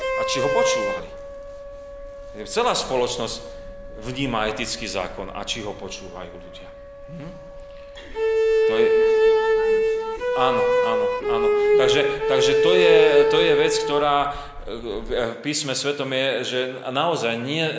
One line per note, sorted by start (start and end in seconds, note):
0.00 0.98 C5
0.98 8.10 C#5
8.14 10.17 A4
10.19 11.21 B4
11.22 12.18 G#4
12.18 14.21 A4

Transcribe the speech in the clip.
a či ho počúvali. Celá spoločnosť vníma etický zákon a či ho počúvajú ľudia. Hm? To je... Áno, áno, áno. Takže, takže to, je, to je vec, ktorá v písme svetom je, že naozaj nie,